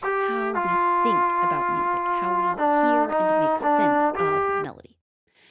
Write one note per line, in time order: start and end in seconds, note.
0.03 0.54 G4
0.54 2.57 F4
2.57 3.09 D4
3.09 3.60 D#4
3.62 4.14 D4
4.14 4.65 G4